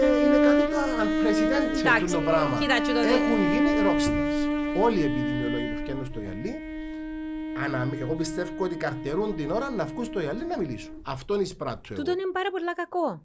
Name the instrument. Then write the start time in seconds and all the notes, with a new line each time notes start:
viola
0.00 D4
0.68 D#4
2.09 D4
6.09 D#4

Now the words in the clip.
είναι κάτι το unprecedented το πράγμα. Έχουν γίνει rockstars όλοι οι επιδημιολόγοι που φτιάχνουν στο γυαλί, εγώ πιστεύω ότι καρτερούν την ώρα να βγουν στο γυαλί να μιλήσουν. Αυτό είναι εισπράττω. Τούτο είναι πάρα πολύ κακό.